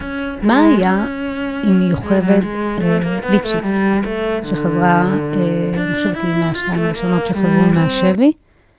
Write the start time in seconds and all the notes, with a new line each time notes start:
0.00 C#4
0.43 G#3
0.80 C#4
2.02 G#3
2.21 F#3
2.43 G#3
2.81 A3
3.02 A#3
3.23 B3
3.43 A3
3.63 G3
4.05 A3
4.42 D3
5.76 D4
6.14 E4
6.54 F4
6.75 A3
6.94 A#3
7.34 G3
7.75 C4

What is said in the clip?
מה היה עם יוכבד אה, ליפשיץ, שחזרה, אה, אני חושבת היא מהשתיים הראשונות שחזרו מהשבי?